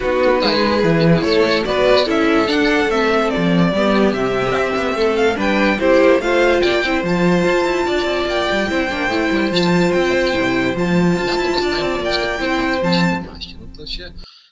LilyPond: <<
  \new Staff \with { instrumentName = "violin" } { \time 4/4 \tempo 4 = 145 b'2. cis''4 | d''4 e''4 fis''4 e''4 | d''2 e''2~ | e''8 f''8 g''4 c''4 f''4 |
g''4 a''2. | g''2. a''4 | g''2 a''2~ | a''4 g''2 a''4 | }
  \new Staff \with { instrumentName = "violin" } { \time 4/4 fis'4 gis'2 a'4 | b'4 a'2.~ | a'4 g'2. | a'4 b'4 g'4 c''4 |
d''8 c''2~ c''8 d''4~ | d''4 c''2.~ | c''1 | d''2 c''2 | }
  \new Staff \with { instrumentName = "viola" } { \time 4/4 dis'2 e'2 | fis'4 e'4 d'4 c'4~ | c'4 b4 c'2~ | c'4 d'4 e'4 f'4~ |
f'8 e'8 f'2.~ | f'4 e'8 d'8 e'4 f'4~ | f'4 e'4 f'2~ | f'2 e'4 c'4 | }
  \new Staff \with { instrumentName = "cello" } { \time 4/4 b4 gis4 e4 a4 | b4 cis'4 d'4 a4 | f4 g4 c4 c'8 b8 | a4 g4 c'8 ais8 a4 |
ais8 c'8 f4 f'8 e'8 d'8 c'8 | ais8 g8 c'8 ais8 a8 g8 f4 | c'4 c4 f4 f'8 e'8 | d'8 c'8 ais4 c'4 f4 | }
>>